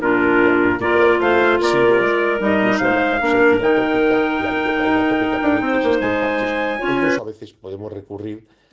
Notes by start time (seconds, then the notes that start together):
0.00 A#2 D4 F4 A#4
0.79 A#3 F4 A#4 D5
1.19 A3 C5 F5
1.60 A#3 A#4 D5
2.00 G#3
2.38 G3 D#4 D#5
2.78 G#3 C5 F5
3.20 A#3 D4 A#4
3.60 D#3 D#4 G5
4.81 D#4
5.41 D4
5.61 C4 C5
5.83 A#3
6.00 G#3 G#5
6.78 C#4 F4 C#5
7.02 B4